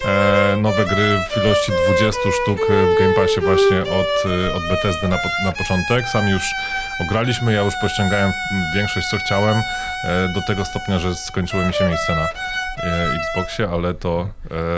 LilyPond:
\new Staff \with { instrumentName = "violin" } { \time 4/4 \tempo 4 = 141 c''4. d''8 e''4 d''4 | c''4 b'4 a'2 | g'4 d''4 dis''2 | f''4 gis''4 g''2~ |
g''4 fis''2.~ | fis''1~ | fis''2. e''8 d''8 | e''4 fis''4 e''2 | }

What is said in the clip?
nowe gry w ilości 20 sztuk w Game Passie właśnie od, e, od Bethesdy na, na początek. Sami już ograliśmy, ja już pościągałem większość co chciałem e, do tego stopnia, że skończyło mi się miejsce na e, Xboxie, ale to